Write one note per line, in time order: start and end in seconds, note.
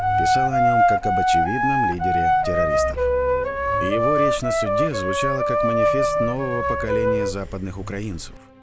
0.00 0.49 F#5
0.51 0.99 F5
1.01 1.45 F#5
1.45 1.94 G#5
1.98 2.43 F#5
2.43 2.92 D#5
2.96 3.44 B4
3.44 3.90 C#5
3.90 4.39 D5
4.42 4.65 E5
4.65 4.89 D5
4.92 5.37 C#5
5.37 6.35 D5
6.37 6.86 C#5
6.86 7.35 B4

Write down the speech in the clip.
писала о нем как об очевидном лидере террористов. Его речь на суде звучала как манифест нового поколения западных украинцев,